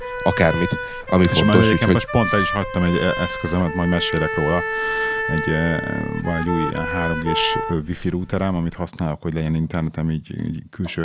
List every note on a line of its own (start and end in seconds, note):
0.00 1.03 B4
1.07 2.07 C5
2.07 2.59 D5
2.59 3.63 C5
3.64 6.23 A4
6.24 6.46 G#4
6.46 6.71 A4
6.73 7.24 B4
7.24 7.76 A4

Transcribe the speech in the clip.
akármit, ami és fontos. És úgyhogy... most pont el is hagytam egy eszközömet, majd mesélek róla. Egy, van egy új ilyen 3G-s wifi routerem, amit használok, hogy legyen internetem így, így külső